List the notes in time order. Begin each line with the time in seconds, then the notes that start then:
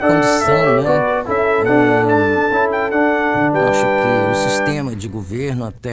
0.00 D4 A4 D5 F#5
0.40 A3 C#5 E5
0.64 G4
0.84 B3 F#4 B4 D5
1.25 C#4 E4 A4 E5
1.64 D4 F#5
2.07 A5
2.51 C#4 E4
2.71 G5
2.90 D4 F#5
3.34 D3
3.52 G3 B4 G5